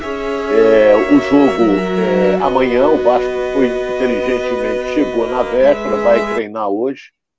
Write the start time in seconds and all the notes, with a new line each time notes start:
0.00 C#4 G#4 C#5 E5
0.80 A#3 F#4
1.58 F#3 A#4
2.41 B3 B4 D#5
5.19 A#3
5.61 G#3 G#4 E5